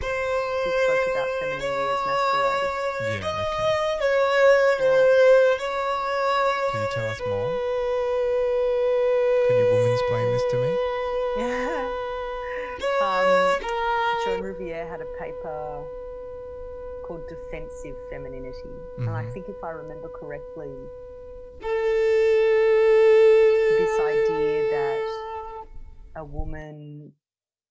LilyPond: \new Staff \with { instrumentName = "violin" } { \time 4/4 \tempo 4 = 75 c''2 cis''2 | dis''4 cis''4 c''4 cis''4~ | cis''4 b'2.~ | b'1 |
cis''4 ais'4 b'2~ | b'1~ | b'2. a'4~ | a'1 | }